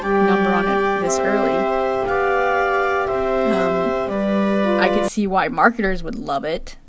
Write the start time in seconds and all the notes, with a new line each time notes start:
0.00 G3 G4 D5 G5
1.01 C4 C5 E5
2.06 B3 D5 F5
3.06 C4 C5 E5
4.07 G3 B4 D5
4.60 F4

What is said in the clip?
number on it this early. Um, I could see why marketers would love it.